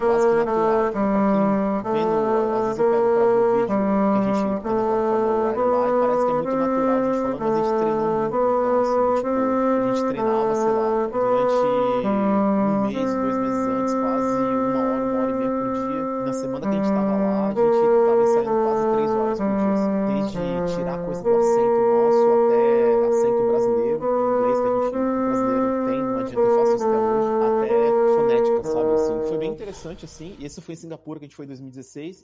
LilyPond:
\new Staff \with { instrumentName = "bassoon" } { \time 4/4 \tempo 4 = 65 ais8 a8 g4 a4 ais4 | g4 a4 b4 c'4 | a4 b4 c'4 a4 | b4 g4 c'2~ |
c'2 g4 ais4 | a4 g4 f4 ais4~ | ais2 b4 c'4~ | c'8 ais8 a4 ais4 dis4 | }